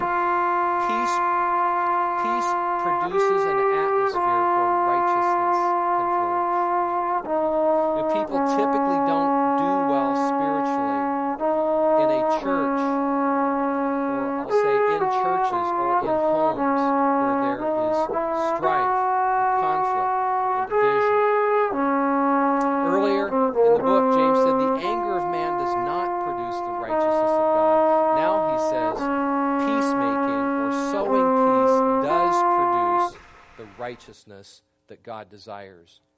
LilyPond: \new Staff \with { instrumentName = "trombone" } { \time 4/4 \tempo 4 = 58 f'2. g'4 | f'2. dis'4 | cis'2. dis'4 | cis'2 gis'8 fis'8 f'8 dis'8 |
cis'4 dis'8 e'8 fis'2 | gis'4 cis'4. c'16 ais16 c'4 | f'2 dis'2 | cis'2 c'4 f'4 | }